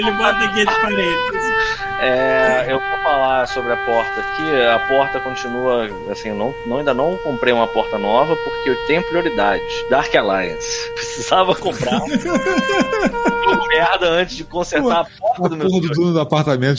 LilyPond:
\new Staff \with { instrumentName = "oboe" } { \time 4/4 \tempo 4 = 137 g'4. a'8 b'4 a'4 | g'4 a'4 g'4. fis'8 | g'1~ | g'4. ais'2~ ais'8~ |
ais'1~ | ais'1~ | ais'1 | c''2 ais'2 | }